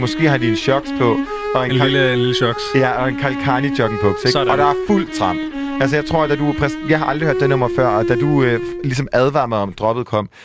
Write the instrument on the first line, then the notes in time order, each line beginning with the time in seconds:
viola
0.00 D#4
0.40 E4
0.61 D#4
0.83 C#4
1.26 G#4
1.66 F#4
2.51 G#4
2.97 C#4
3.79 G#4
4.22 F#4
4.88 E4
5.07 D#4
5.50 C#4
5.94 D#4
7.19 F#4
7.64 F4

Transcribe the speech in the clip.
Måske har de en shocks på. Og En lille- en lille shocks. Ja, og en Kalkani jogging på, ikke? Sådan. Og der er fuld tramp. Altså, jeg tror, at da du... Præs- jeg har aldrig hørt det nummer før, og da du øh, ligesom advarede mig om, droppet kom,